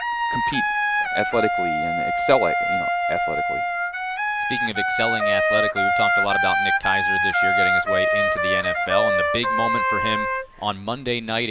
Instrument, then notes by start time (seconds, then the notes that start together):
trumpet
0.00 A#5
0.53 G#5
1.05 F#5
1.32 F5
3.92 F#5
4.17 G#5
4.74 F#5
5.19 D#5
5.75 F5
6.28 G5
6.82 G#5
7.32 F5
7.85 D#5
8.36 D5
8.63 D#5
8.74 F5
8.88 D5
9.43 C5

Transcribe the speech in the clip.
compete athletically and excel at, you know athletically. Speaking of excelling athletically, we've talked a lot about Nick Keizer this year getting his way into the NFL, and the big moment for him on Monday night.